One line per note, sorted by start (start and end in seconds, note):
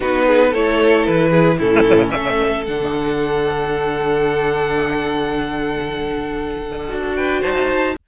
0.00 0.53 B3
0.00 0.53 D#4
0.00 0.24 F#4
0.00 0.53 B4
0.26 0.49 G#4
0.49 1.07 A3
0.49 1.60 E4
0.49 1.29 A4
0.49 1.05 C#5
1.05 1.59 E3
1.05 1.58 B4
1.30 1.56 G#4
1.58 2.12 A2
1.58 2.66 C#4
1.58 2.11 E4
1.58 2.10 A4
2.10 2.67 A3
2.10 7.16 A4
2.10 2.63 E5
2.65 6.91 D3
2.65 6.88 D4
2.65 7.16 F#5
6.88 7.43 D4
6.88 7.94 F#4
7.16 7.41 B4
7.16 7.42 G5
7.41 7.96 D#4
7.41 7.94 C5
7.41 7.95 A5